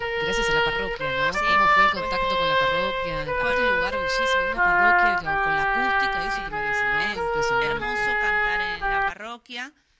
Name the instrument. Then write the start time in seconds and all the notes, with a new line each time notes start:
oboe
0.00 A#4
0.99 C5
1.33 D5
1.95 C5
3.26 B4
3.90 C5
4.56 F4
5.25 G4
6.50 G#4
7.15 A#4
7.80 G#4
8.80 G4